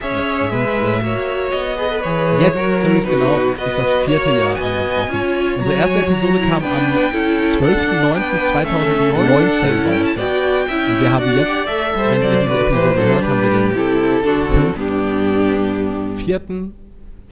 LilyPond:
<<
  \new Staff \with { instrumentName = "violin" } { \time 4/4 \tempo 4 = 118 e''2. dis''4 | cis''2 b'4 dis''4 | cis''4 gis''2 ais''8 gis''8 | ais''4 g''2 fis''4 |
g''4 e''4 fis''4. g''16 a''16 | g''2 fis''4 e''4 | d''4 c''4 b'4 a'4~ | a'4 g'2. | }
  \new Staff \with { instrumentName = "violin" } { \time 4/4 cis''4 b'4 cis''4. b'8~ | b'4 ais'4 fis'4 b'4 | cis''4 dis''4 cis''2~ | cis''4 b'4 a'2 |
b'4 a'2. | d''4 e''4 d''4. c''8~ | c''8 b'4 a'8 g'2 | fis'4 d'2. | }
  \new Staff \with { instrumentName = "viola" } { \time 4/4 gis'2 fis'4. gis'16 a'16 | gis'4 fis'8 e'8 dis'4 fis'4~ | fis'2 f'4 fis'4~ | fis'8 e'8 d'4 e'4 d'4~ |
d'4 cis'4 d'4 e'4 | fis'4 e'4 fis'8 g'8 a'4~ | a'8 fis'8 g'8 d'4. e'4 | d'8 c'8 b2. | }
  \new Staff \with { instrumentName = "cello" } { \time 4/4 cis'4 gis4 ais4 b4 | e4 fis4 b,4 b4 | ais4 b4 cis'4 fis4~ | fis4 b4 cis'4 d'4 |
b4 a4 d'4 cis'4 | b4 cis'4 d'4 a8 g8 | fis8 d8 e8 fis8 g4 c4 | d4 g,2. | }
>>